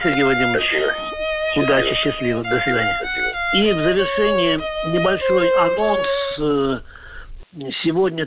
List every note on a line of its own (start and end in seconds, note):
0.00 0.57 F5
0.57 2.40 D#5
2.44 3.03 F5
3.03 3.33 F#5
3.33 3.63 F5
3.65 3.95 D#5
3.97 4.58 C#5
4.59 5.20 D#5
5.20 5.79 C5
5.79 6.40 C#5